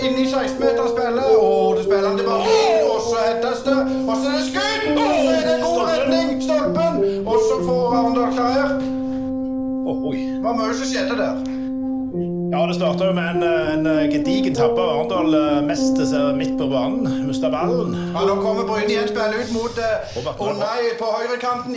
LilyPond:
\new Staff \with { instrumentName = "tuba" } { \time 4/4 \tempo 4 = 99 c'4 ais4 a4 g4 | a4 ais4 c'4. cis'8 | d'8 c'8 b4 c'4 f8 g8 | a8 f8 c'2.~ |
c'1 | f2 f'8 dis'8 d'8 c'8 | ais4 dis'8 d'8 c'2~ | c'4 f4 g4 gis4 | }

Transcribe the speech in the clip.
Inni 16-meteren spiller. Og du spiller han tilbake. inn, Og så heades det. Og så er det skudd! Og så er det god redning. Stolpen. Og så får Arendal klarert. Oi. Det var mye som skjedde der. Ja, det starta jo med en, eh, en gedigen tabbe av Arendal eh, mest eh, midt på banen. Mista ballen. Ja, nå kommer Bryne igjen spiller ut mot uh, oh, nei, på høyrekanten.